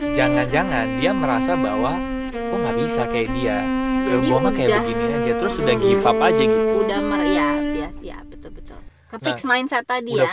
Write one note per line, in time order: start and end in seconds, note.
0.00 0.46 D4
0.49 2.32 C4
2.32 3.25 A#3
3.26 4.64 C4
4.66 5.58 A#3
5.58 5.80 A3
5.80 6.02 G3
6.02 6.94 A3
6.94 7.87 D4